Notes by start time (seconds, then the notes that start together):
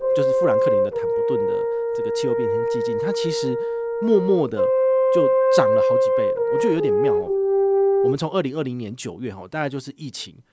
0.00 C5
0.91 A#4
4.55 C5
6.36 A#4
6.77 G#4
7.25 G4